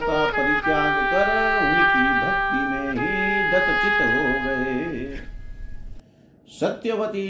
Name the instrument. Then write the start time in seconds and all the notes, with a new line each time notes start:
oboe
0.00 A#4
0.32 G#4
0.62 G4
2.96 G#4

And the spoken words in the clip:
का परित्याग कर उनकी भक्ति में ही दत्तचित हो गए। सत्यवती